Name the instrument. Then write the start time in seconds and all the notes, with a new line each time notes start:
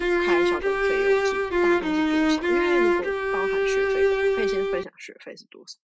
violin
0.00 F4
0.61 G4
1.51 F4
1.82 D#4
2.42 F4
3.03 G4